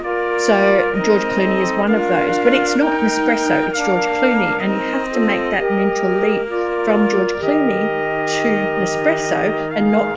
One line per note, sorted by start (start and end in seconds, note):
0.00 0.92 A#3
0.00 0.93 F4
0.00 1.41 A#4
0.00 0.94 D5
0.94 1.87 C4
0.94 1.87 D#4
0.94 1.86 D#5
1.41 1.83 A4
1.83 2.79 D4
1.83 2.78 F4
1.83 5.07 A#4
1.83 2.80 F5
2.78 3.70 D#4
2.78 3.71 D#4
2.78 3.73 G5
3.71 4.60 A#3
3.71 4.62 D4
3.71 4.59 F5
4.59 5.52 C4
4.59 5.08 D#4
4.59 6.44 D#5
5.09 5.54 F4
5.09 5.56 A4
5.54 7.40 A#3
5.54 6.46 G4
5.54 10.16 A#4
6.46 7.37 F4
6.46 7.42 D5
7.37 10.16 D#3
7.37 9.68 G4
7.37 9.70 D#5
9.70 10.16 G#4
9.70 10.16 F5